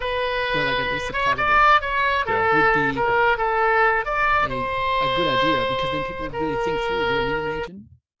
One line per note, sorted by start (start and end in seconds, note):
0.00 1.12 B4
1.12 1.35 C#5
1.37 1.81 D5
1.81 2.25 C#5
2.25 2.93 A4
2.95 3.37 A#4
3.37 4.05 A4
4.05 4.49 D5
4.49 6.29 C5
6.33 7.68 A#4